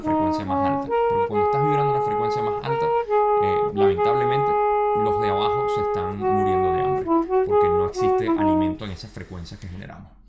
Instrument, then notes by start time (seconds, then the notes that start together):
saxophone
0.00 D#4
0.43 C#4
0.87 A#4
1.29 G#4
2.65 A#4
3.05 G#4
3.73 G4
3.94 G#4
6.16 F#4
7.03 E4
7.26 F#4
7.46 G#4
7.93 F#4
8.24 E4
8.35 D#4